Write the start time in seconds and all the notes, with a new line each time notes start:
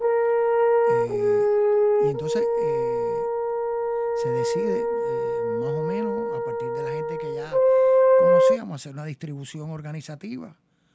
0.00 A#4
1.09 G#4
2.13 A#4
7.51 C5